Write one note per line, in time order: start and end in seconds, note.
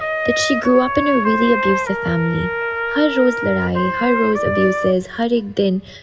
0.00 0.62 D#5
0.63 1.24 C#5
1.24 1.86 C5
1.86 3.72 A#4
3.74 4.34 C5
4.34 4.96 D5